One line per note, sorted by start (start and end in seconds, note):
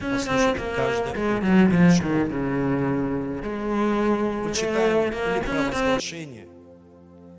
0.00 0.26 C#4
0.26 0.55 C4
0.57 1.14 A#3
1.15 1.42 G#3
1.42 1.70 F#3
1.71 1.99 F3
2.02 2.30 D#3
2.30 3.42 C#3
3.42 4.55 G#3
4.55 5.12 A3
5.12 5.41 A#3
5.46 5.72 C#4
5.72 6.00 C4